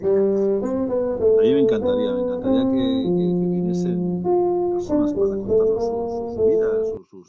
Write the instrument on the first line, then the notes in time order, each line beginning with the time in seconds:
tuba
0.02 G3
0.62 C4
0.88 B3
1.20 A3
1.81 B3
2.43 C4
3.03 F3
4.24 F4
4.88 D4
5.15 G3
5.48 A3
5.75 A#3
6.36 A3